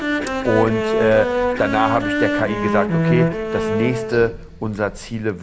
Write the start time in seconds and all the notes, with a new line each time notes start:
0.00 D4
0.25 C4
0.45 B3
0.68 A3
1.12 B3
1.58 C#4
2.00 D4
2.45 G#3
2.89 E3
3.31 A3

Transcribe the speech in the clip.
Und äh, danach habe ich der KI gesagt, okay, das nächste unserer Ziele